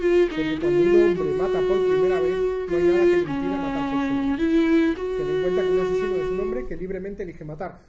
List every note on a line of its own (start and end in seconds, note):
0.00 0.28 F4
0.30 0.59 D#4
0.61 1.15 F4
1.15 2.68 F#4
2.68 3.24 F4
3.27 4.38 C#4
4.38 4.94 E4
4.96 6.66 F#4